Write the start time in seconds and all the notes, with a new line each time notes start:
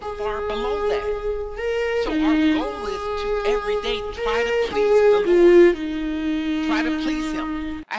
0.01 G#4
1.57 A#4
2.08 D#4
2.59 G#4
4.16 A#4
4.71 G#4
5.25 F4
5.74 D#4